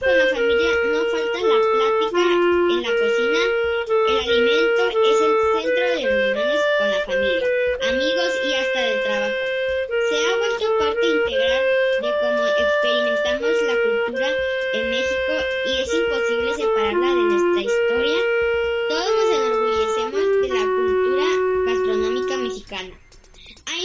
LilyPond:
\new Staff \with { instrumentName = "clarinet" } { \time 4/4 \tempo 4 = 85 c''8 ais'4. a'4 f'4 | ais'4. a'8 ais'4 a'4 | b'8 c''8 d''4 c''8 b'8 c''4~ | c''2 ais'4 a'8 ais'8 |
c''4 d''2 ais'4 | c''2~ c''8 ais'4 a'8 | f'4 ais'2 a'4~ | a'8 g'8 fis'2. | }